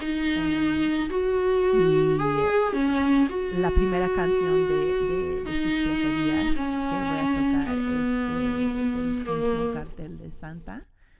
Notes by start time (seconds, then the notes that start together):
0.00 D#4
1.09 F#4
2.19 G#4
2.73 C#4
3.29 F#4
5.45 D#4
6.56 C#4
7.66 B3
9.25 A#3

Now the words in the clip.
Em, y la primera canción de, de, sus preferidas que voy a tocar este del mismo cartel de Santa.